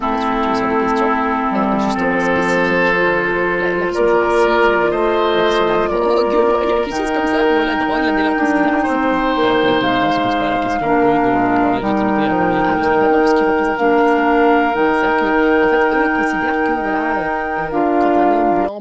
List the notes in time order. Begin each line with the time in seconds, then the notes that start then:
0.00 A3 C4 E4 A4
1.50 G3
1.94 F3 A4 C5
2.95 F4
3.93 A#3 A#4 D5
4.91 A3 C5 D#5
5.88 A#3 A#4 D5
6.88 D#3 D#4 G5
7.88 D#4
8.37 D4
8.82 C4 C5
9.35 A#3
9.82 G#3 F5
10.81 A#3 D4 A#4
11.32 G#3
11.79 G3 D#4 G5
12.28 F3
12.79 D#3
13.77 A#3 D4 F5
14.72 D#3 D#4 G5
16.75 D#4
17.70 D4 F4 F5